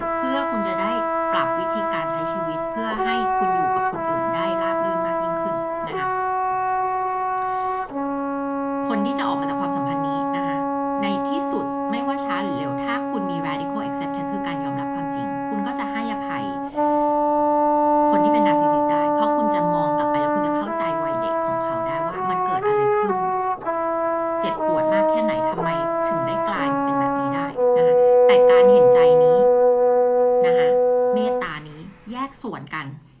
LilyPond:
\new Staff \with { instrumentName = "trombone" } { \time 4/4 \tempo 4 = 61 e'2. fis'4 | e'2 fis'2 | cis'1~ | cis'1~ |
cis'4 d'2.~ | d'4 e'4. fis'8 gis'8 fis'8 | e'4 dis'4 e'4 cis'4 | b1 | }